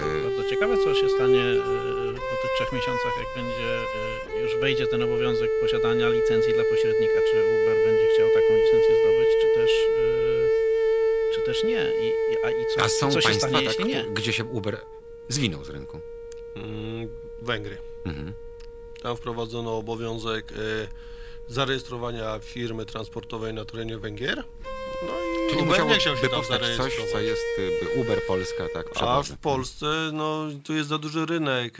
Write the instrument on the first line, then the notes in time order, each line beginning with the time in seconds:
viola
0.00 G4
2.17 C5
2.68 B4
3.19 C5
4.29 A4
14.99 A#4
24.64 C5
26.81 A#4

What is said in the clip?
Bardzo ciekawe, co się stanie y, po tych trzech miesiącach, jak będzie y, już wejdzie ten obowiązek posiadania licencji dla pośrednika. Czy Uber będzie chciał taką licencję zdobyć, czy też, y, czy też nie? I, a, i co, a są co się państwa, stanie, tak, jeśli nie? gdzie się Uber zwinął z rynku? Mm, Węgry. Mhm. Tam wprowadzono obowiązek e, zarejestrowania firmy transportowej na terenie Węgier. No i Czyli Uber nie chciał się tam powstać coś, zarejestrować. co jest y, by Uber Polska, tak? A przewozy. w Polsce, no, tu jest za duży rynek.